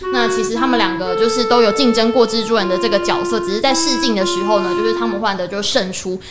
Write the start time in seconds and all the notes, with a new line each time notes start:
0.01 F#4
0.52 E4
1.03 A4
2.58 F4
3.65 E4
4.17 F4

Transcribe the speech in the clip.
那其实他们两个就是都有竞争过蜘蛛人的这个角色，只是在试镜的时候呢，就是汤姆·霍兰德就胜出。